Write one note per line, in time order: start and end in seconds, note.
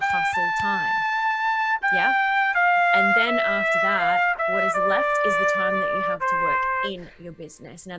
0.00 0.33 G5
0.33 1.79 A5
1.81 2.54 G5
2.54 3.27 F5
3.27 3.98 E5
3.98 4.34 F5
4.38 4.73 E5
4.73 6.20 D5
6.20 6.93 C5